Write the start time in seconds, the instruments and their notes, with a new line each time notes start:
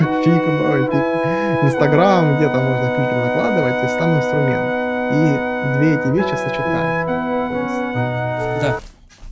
0.00 tuba D#4, trombone F#4, horn B4, trumpet F#5
0.86 trombone E4, tuba E4, trumpet G#5
1.73 tuba B3, trumpet F#5
1.80 trombone D#4
6.15 tuba F#3, trombone E4, trumpet G#5
6.63 tuba E3
7.07 tuba B3, trumpet F#5
7.51 trombone C#4
7.93 tuba B2, trombone D#4
8.37 horn A4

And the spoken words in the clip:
Figma, ой, Figma, Instagram, где-то можно фильтры накладывать. То есть сам инструмент и две эти вещи сочетать. То есть... Да,